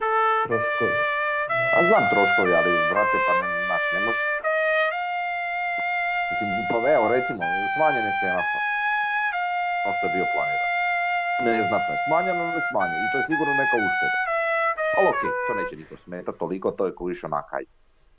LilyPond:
\new Staff \with { instrumentName = "trumpet" } { \time 4/4 \tempo 4 = 122 a'4 d''2 e''4 | f''4 d''4 c''4 d''4~ | d''4 dis''4 f''2~ | f''2. g''4~ |
g''4 gis''2 f''4~ | f''1~ | f''2 fis''4 gis''4 | fis''4 e''4 dis''8. cis''16 b'4 | }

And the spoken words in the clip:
troškovi. Da. A znam troškovi, ali brate, pa ne, znaš, ne možeš... Mislim, pa evo recimo, smanjen je semafor. To što je bio planiran. Neznatno je smanjeno ili smanjen i to je sigurno neka ušteda. Ali okej, to neće niko smeta, toliko to je kuviš onak, ajde.